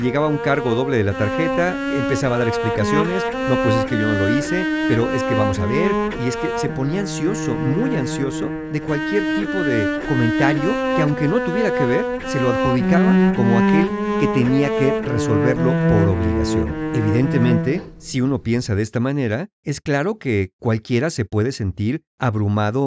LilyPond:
\new Staff \with { instrumentName = "cello" } { \time 4/4 \tempo 4 = 108 ais2 c'4 cis'4 | ais4 gis8 ais8 c'4 d'4 | dis'4 c'4 gis4 ais4 | dis1 |
dis'4 d'4 dis'4 c'4 | b2 c'4 fis4 | g4 gis4 a4 d4 | e4 a,4 dis4 e4 | }